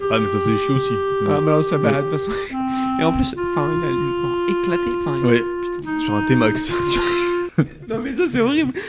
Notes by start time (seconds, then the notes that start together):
0.00 G4
2.50 C4
3.34 F4
5.83 D#4
6.67 F4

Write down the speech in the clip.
Ah, mais ça faisait chier aussi. Mais Ah, bon. bah alors, ça, bah, Ouais. de toute façon. et en plus, enfin, il a bon, éclaté. Enfin, il- Ouais, putain. sur un T-Max. Non mais ça c'est horrible.